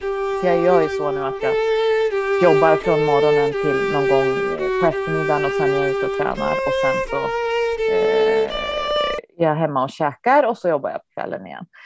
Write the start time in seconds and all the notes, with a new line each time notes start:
0.00 G4
1.40 A4
2.10 G4
2.83 A4
3.52 G4
4.58 F#4
4.91 G4
6.35 C5
7.07 A#4
7.77 A4
8.49 D5